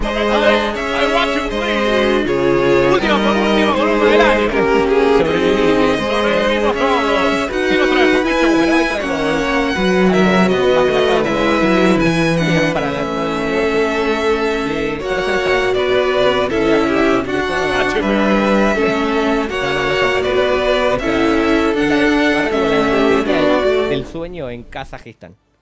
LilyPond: <<
  \new Staff \with { instrumentName = "violin" } { \time 4/4 \tempo 4 = 80 dis''4 e''4 dis''4 cis''4 | dis''4 c''4 ais'8 gis'8 dis''4~ | dis''4 e''4 fis''4 gis''4 | fis''4. e''8 dis''4 e''4 |
gis''8 fis''8 e''2. | fis''4 d''4 e''4 fis''4 | e''2 fis''4 d''4 | e''4 fis''4 e''4 d''4 | }
  \new Staff \with { instrumentName = "violin" } { \time 4/4 c''4 cis''4 c''4 gis'4 | ais'4 gis'4 g'4 gis'4 | c''4 cis''4 b'2 | cis''4 b'8 ais'8 b'2~ |
b'2 a'2 | cis''4 b'4 a'8 g'8 fis'4 | b'4 a'4 cis''4 b'4 | a'2~ a'8 g'8 fis'4 | }
  \new Staff \with { instrumentName = "viola" } { \time 4/4 gis'2~ gis'8 fis'8 f'4 | dis'2 cis'4 dis'4 | gis'2 fis'4 e'4 | cis'4 fis'2 e'4~ |
e'8 d'8 cis'2. | fis'2 e'4 d'4~ | d'4 cis'4 fis'2 | e'4 d'4 cis'4 d'8 fis'8 | }
  \new Staff \with { instrumentName = "cello" } { \time 4/4 gis4 cis'4 gis4 cis4 | g4 gis4 ais4 c'4 | gis4 cis'4 dis'4 e'4 | ais4 fis4 b8 a8 gis8 fis8 |
e4 a2. | ais4 b4 cis'4 d'4 | g4 a4 ais4 b4 | cis'4 d'4 a4 b8 a8 | }
>>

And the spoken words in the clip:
Momento Hola. de I Want to Believe. Y acá- Última, por última columna del año. Sobreviví, bien. Sobrevivimos todos. ¿Qué nos trae, papicho? Bueno, hoy traigo algo más relajado como epidemias, digamos, para todo el universo. De, pero son extrañas estas. Y voy a arrancar con de todo. HPV. No, no, no son tan divertidas. Esta es la del- arranco con la epidemia del, del sueño en Kazajistán.